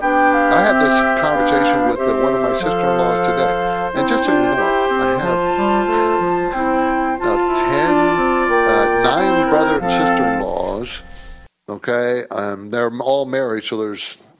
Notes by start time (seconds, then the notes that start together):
0.00 B3 D4 G4 G5
0.33 F5
0.65 C4 E5
1.28 B3 D4 F5
1.94 C4 G4 C5 E5
2.59 F3 A4 F5
3.93 C4 E4 G5
4.23 D4 F4
4.54 E4 G4
4.89 C4
5.21 F3 F4 A5
5.57 G3
5.86 A3
6.18 F3
6.52 C4 E4 G5
7.18 F4 A5
7.47 E4
7.84 D4 D5
8.16 C4
8.48 A#3 G5
9.14 C4 E4 C5
9.46 A#4
9.78 F3 C4 A4 F5